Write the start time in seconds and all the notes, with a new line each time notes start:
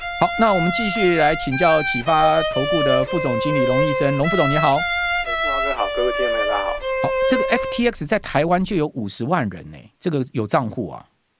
0.00 F5
1.51 G5
2.05 D#5
2.53 D5
3.07 C5
4.22 E5
4.74 F5
5.25 E5
5.77 D5
6.80 C5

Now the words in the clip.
好，那我们继续来请教启发投顾的副总经理龙医生，龙副总你好。哎，慕驊哥好，各位听众朋友大家好。好，这个 FTX 在台湾就有五十万人呢，这个有账户啊。